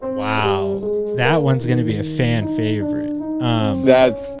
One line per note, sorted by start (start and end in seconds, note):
0.01 0.41 C4
0.41 0.81 G3
0.81 1.21 G#3
1.21 1.60 A#3
1.60 2.40 D#3
2.40 2.79 D#4
2.79 3.19 D4
3.20 3.59 D#4
3.59 3.99 C4
3.99 4.39 C#4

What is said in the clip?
Wow. That one's gonna be a fan favorite. Um That's